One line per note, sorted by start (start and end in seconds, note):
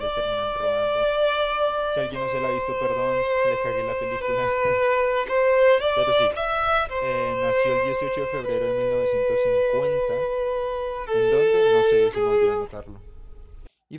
0.00 2.11 D5
2.14 4.21 C5
4.21 5.26 B4
5.28 5.80 C5
5.80 6.33 D5
6.35 6.88 E5
6.89 8.43 C5
8.43 11.06 B4
11.06 12.11 A4
12.14 12.67 G#4